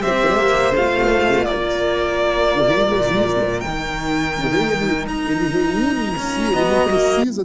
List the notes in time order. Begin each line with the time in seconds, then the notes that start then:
0.00 C4 G4 C5 E5
0.36 A#3
0.75 A3 F4 F5
1.45 A#3 A#4 D5
2.91 A#2
3.60 D#3 D#4 G5
5.06 D#4 A#5
6.17 C#4
6.53 B3 F#4 D#5
6.89 A#3